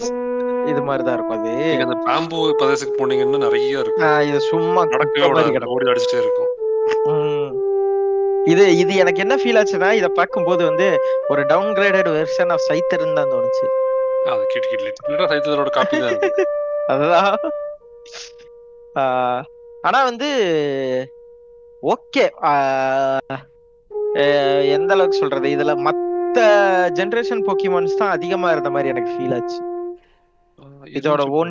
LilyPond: \new Staff \with { instrumentName = "horn" } { \time 4/4 \tempo 4 = 64 b4 e'4. a'8 gis'4 | a'2 b'4 a'4 | g'2. c''4 | d''4 c''2. |
d''2. ais'4~ | ais'1~ | ais'4. gis'8 g'4 f'4~ | f'4 g'4 f'2 | }